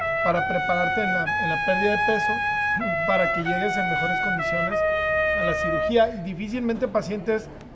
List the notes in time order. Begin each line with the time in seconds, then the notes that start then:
0.00 E5
0.35 F#5
1.25 G#5
2.80 E5
3.45 F#5
4.38 E5
4.70 D#5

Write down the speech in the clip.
para prepararte en la, en la pérdida de peso, para que llegues en mejores condiciones a la cirugía. Y difícilmente pacientes